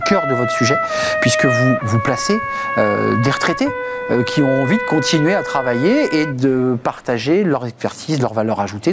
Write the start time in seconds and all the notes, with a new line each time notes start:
0.00 E5
0.88 D#5
1.80 C#5
3.65 B4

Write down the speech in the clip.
cœur de votre sujet, puisque vous vous placez euh, des retraités qui ont envie de continuer à travailler et de partager leur expertise, leur valeur ajoutée